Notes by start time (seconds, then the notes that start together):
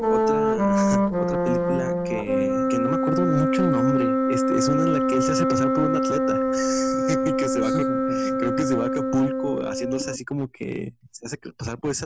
0.00 A3
0.56 G3
1.10 F3
2.24 C4